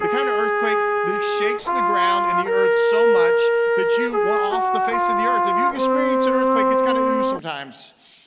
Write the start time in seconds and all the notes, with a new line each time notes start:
0.00 G#4
1.66 F4
2.45 A#4
4.12 G#4
4.51 F#4
4.91 F4
5.75 C4